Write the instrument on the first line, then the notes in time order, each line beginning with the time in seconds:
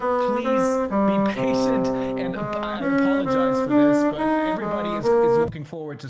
bassoon
0.00 B3
0.43 C4
0.90 G3
1.34 C3
2.34 G#3
2.79 C#4
3.24 C4
3.68 D4
4.17 D#4
4.59 G#3
5.02 A#3